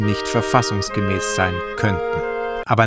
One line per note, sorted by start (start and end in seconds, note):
0.00 0.87 D#4
0.00 0.89 G4
0.00 0.88 A#4
0.00 1.76 D#5
0.87 1.75 G#3
0.87 2.63 G#4
0.87 1.77 C5
1.75 2.63 A#3
1.75 2.21 A#4
1.75 2.63 F5
2.21 2.63 C5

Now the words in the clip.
nicht verfassungsgemäß sein könnten. Aber